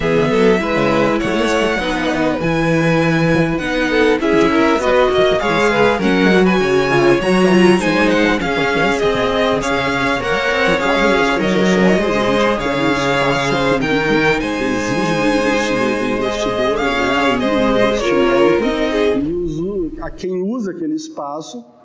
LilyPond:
<<
  \new Staff \with { instrumentName = "violin" } { \time 4/4 \tempo 4 = 100 e''2 fis''2 | gis''2 fis''4 e''4 | dis''4 f''4 fis''8. gis''4~ gis''16 | ais''4 gis''8 fis''8 f''4 dis''4 |
f''4 fis''4 f''4 dis''4~ | dis''4 f''2 g''4 | gis''2. dis''4 | f''4 dis''4 cis''4 dis''4 | }
  \new Staff \with { instrumentName = "violin" } { \time 4/4 gis'8 a'8 b'4 cis''4 b'4~ | b'2~ b'8 a'8 gis'8 ais'8 | b'8 dis''8 cis''8 b'8 ais'8. b'16 cis''4~ | cis''4 c''4 gis'2 |
cis''1 | c''4 cis''4. c''8 ais'4 | c''1 | cis''4 c''4 ais'4. gis'8 | }
  \new Staff \with { instrumentName = "viola" } { \time 4/4 b4 e'2 dis'4 | e'2 dis'4 e'4 | fis'4 gis'4 cis'8 fis'4 f'8 | fis'8 f'8 dis'4 cis'4 gis'4~ |
gis'4 ais'4 gis'4 ais'4 | gis'2. dis'4~ | dis'2. gis'4~ | gis'2 f'4 dis'4 | }
  \new Staff \with { instrumentName = "cello" } { \time 4/4 e8 fis8 gis4 a4 b4 | e2 b4 cis'4 | b8 ais8 gis4 fis4 cis4 | fis4 gis4 cis'4 c'4 |
cis'4 ais8 c'8 cis'4 fis4 | gis4 cis2 dis4 | gis1 | cis'4 gis4 ais4 c'4 | }
>>